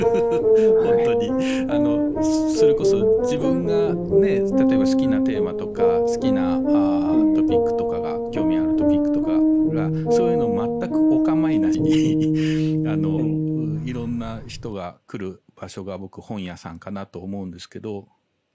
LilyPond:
\new Staff \with { instrumentName = "tuba" } { \time 4/4 \tempo 4 = 140 ais4 a4 ais4 c'4 | d'4 dis'4 a8 g8 a8 b8 | c'8 gis8 f8 g4 c'4.~ | c'8 gis4 ais4 c'4 d'8~ |
d'8 dis'4 ais2 dis'8~ | dis'8 d'4 dis'4 dis4 ais8~ | ais4. dis'2 dis8~ | dis1 | }